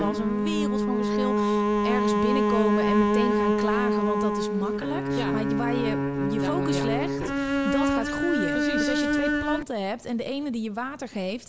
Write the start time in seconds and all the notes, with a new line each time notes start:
0.00 G#3
4.80 C#3
7.27 C#4
8.02 D4